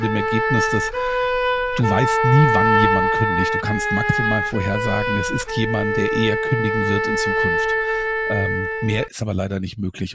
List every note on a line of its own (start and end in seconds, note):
0.00 0.91 A4
0.93 1.82 B4
1.82 3.63 A4
3.63 4.53 G#4
4.53 5.44 B4
5.46 9.08 A4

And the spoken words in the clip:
dem Ergebnis, dass du weißt nie, wann jemand kündigt. Du kannst maximal vorhersagen, es ist jemand, der eher kündigen wird in Zukunft. Ähm, mehr ist aber leider nicht möglich.